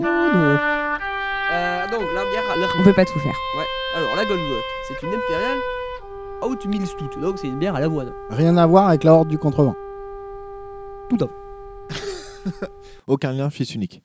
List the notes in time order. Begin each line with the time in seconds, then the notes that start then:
0.03 D4
0.99 G4
2.00 B4
3.00 C5
5.02 B4
6.00 G4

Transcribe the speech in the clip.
Oh non. Euh, donc, la bière. la- On peut pas tout faire. Ouais. Alors, la Golgoth, c'est une impériale Out Stout. Donc, c'est une bière à l'avoine. Rien à voir avec la horde du contrevent. Tout à fait. Aucun lien, fils unique.